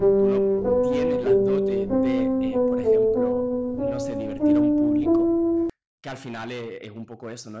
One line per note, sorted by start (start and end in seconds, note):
0.00 0.63 G3
0.63 1.24 B3
1.24 1.87 G3
1.89 2.52 C4
2.52 2.84 B3
2.84 3.14 A3
3.14 3.77 B3
3.77 4.40 C#4
4.40 5.03 D4
5.05 5.68 E4